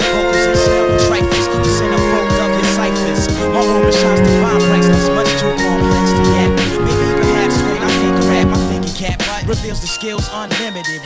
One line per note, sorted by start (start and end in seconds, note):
0.00 1.11 A3
0.00 2.22 F4
0.00 1.13 C5
0.00 0.56 F5
0.56 1.12 D#5
1.11 1.67 A#3
1.11 3.35 A#4
1.11 3.34 C#5
1.68 2.23 G#3
2.22 3.34 G3
2.22 4.44 D#4
3.35 3.93 G#3
3.35 5.58 G#4
3.35 4.47 C5
3.93 4.47 F#3
4.47 5.02 F3
4.47 7.20 C#4
4.47 5.56 C#5
5.03 5.56 C#3
5.56 6.67 F#3
5.56 6.66 F#4
5.56 6.67 A#4
6.66 7.79 C#3
6.66 7.77 F4
6.66 7.79 G#4
7.20 7.76 B3
7.78 8.94 F#2
7.78 8.89 A#3
7.78 8.91 C#4
7.78 8.90 F#4